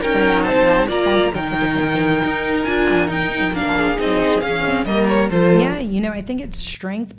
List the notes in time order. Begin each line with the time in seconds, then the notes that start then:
0.00 C#4 D#4 A#4 G5
0.42 C4 C5 A5
0.87 A#3 F4 D5 A#5
1.32 D#3 D#4 A#4 G5
2.24 D#4
2.63 D4 F4 G#5
3.07 D#4 G5
3.52 A#3 D4 F5
3.76 G#4
3.97 C4 D#4 D#5
4.40 C#4 F5
4.66 C4
4.85 G3 A#3 A#4 D#5
5.07 C#5
5.29 F3 F4 A4 C5